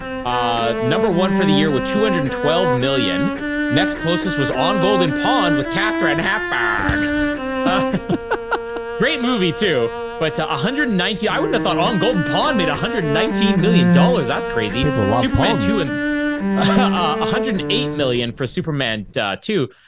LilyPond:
\new Staff \with { instrumentName = "cello" } { \time 4/4 \tempo 4 = 106 c'8 b8 a4 g4 c'4 | b4 cis'4 d'4 dis'8 d'8 | c'4 d'4 e'4 f'4 | d'4 c'4 ais2~ |
ais1 | dis4 dis'8 d'8 c'8 ais8 a8 g8 | f4 ais4 c'4 cis'4 | d'4 g4 a4 d4 | }